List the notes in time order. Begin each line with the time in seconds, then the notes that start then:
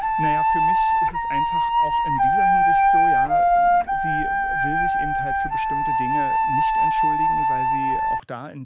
0.00 A5
1.13 A#5
2.18 G5
3.28 F5
3.85 G5
5.49 A5